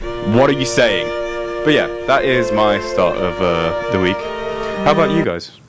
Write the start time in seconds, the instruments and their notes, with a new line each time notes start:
0.00 cello A#2, viola F4, violin A#4 D5
1.05 cello A#3
2.08 cello A3, violin C5
3.15 cello A#3, violin A#4 D5
4.20 cello A3, viola G4, violin D#5
4.76 cello G3